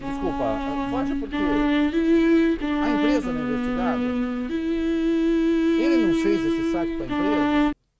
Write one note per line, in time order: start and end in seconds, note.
0.01 1.30 C#4
1.31 1.92 D4
1.92 2.57 E4
2.61 3.22 D4
3.22 4.49 B3
4.49 7.07 E4
7.09 7.73 D4